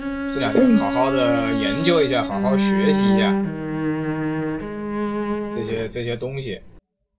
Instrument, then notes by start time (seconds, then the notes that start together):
cello
0.00 C#4
2.30 G3
3.44 D#3
4.60 G#3